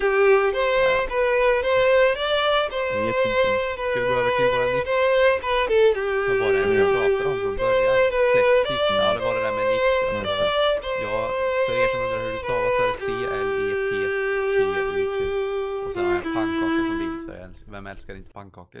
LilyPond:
\new Staff \with { instrumentName = "violin" } { \time 4/4 \tempo 4 = 111 g'4 c''4 b'4 c''4 | d''4 c''2 b'4~ | b'4 c''4 b'8 a'8 g'4~ | g'2 c''4 b'4 |
d''4 c''2 d''4 | c''2. b'4 | g'1~ | g'4. f'8 e'2 | }